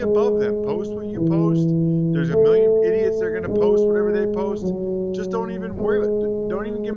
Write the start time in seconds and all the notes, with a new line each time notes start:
0.00 G#3
1.16 E3
2.30 A3
3.48 G#3
4.61 F#3
5.78 G#3